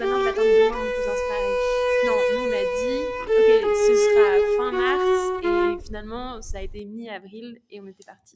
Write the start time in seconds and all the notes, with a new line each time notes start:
0.00 G4
0.36 A4
0.73 B4
3.27 A4
3.62 G#4
4.71 F#4
5.42 F4